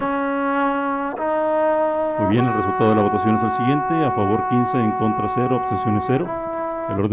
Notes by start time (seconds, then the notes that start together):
0.00 C#4
1.17 D#4
2.37 F#4
6.24 E4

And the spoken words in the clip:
Muy bien, el resultado de la votación es el siguiente. A favor 15, en contra 0, abstenciones 0. El orden